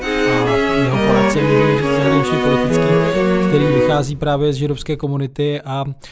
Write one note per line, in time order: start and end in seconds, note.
0.00 0.46 C4
0.00 0.44 D#4
0.00 0.89 G#4
0.00 0.44 F#5
0.44 0.89 C#4
0.44 0.92 C#4
0.44 0.90 E5
0.89 1.34 G3
0.89 1.34 A#3
0.89 1.34 A#4
0.89 1.14 D#5
1.14 1.36 C#5
1.34 1.78 G#3
1.34 1.78 D#4
1.34 2.02 G#4
1.34 1.81 B4
1.80 2.24 A#3
1.80 2.22 C#4
1.80 2.26 C#5
2.02 2.68 F#4
2.22 2.89 B3
2.22 2.67 B3
2.22 2.71 D#5
2.67 3.12 E3
2.67 3.12 G#4
2.67 3.58 C#5
2.90 3.01 A#3
3.01 3.12 G#3
3.13 3.56 F#3
3.13 3.58 A#3
3.13 4.03 F#4
3.56 4.01 B2
3.56 4.03 D#4
3.56 4.03 B4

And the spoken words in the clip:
a jeho poradce, můžeme říct, zahraničně politický, který vychází právě z židovské komunity a